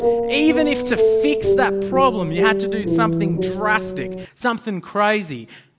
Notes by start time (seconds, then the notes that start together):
0.00 A#3
0.48 B3
0.95 A3
1.43 G3
1.91 F#3
2.35 G3
2.85 E3
3.35 F#3